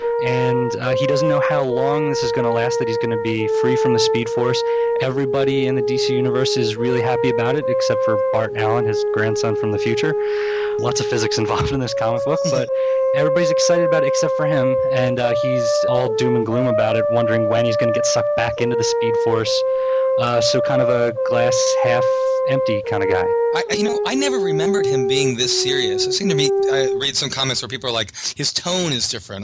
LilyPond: \new Staff \with { instrumentName = "horn" } { \time 4/4 \tempo 4 = 71 ais'4 c''4 ais'2 | a'4 ais'4 gis'2 | ais'4 c''4 gis'2~ | gis'2 cis''4 c''4~ |
c''2 d''4 a'8 dis''8 | d''2 ais'4 c''4 | d''4 c''2 ais'4 | gis'8 g'4. fis'4 g'4 | }